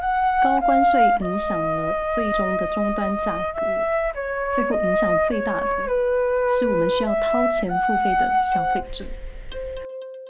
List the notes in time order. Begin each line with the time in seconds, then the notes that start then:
0.00 F#5
0.60 F5
1.20 D#5
3.54 E5
4.14 C#5
4.71 D#5
5.30 C#5
5.87 B4
7.05 E5
7.68 F#5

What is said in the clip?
高关税影响了最终的终端价格，最后影响最大的是我们需要掏钱付费的消费者。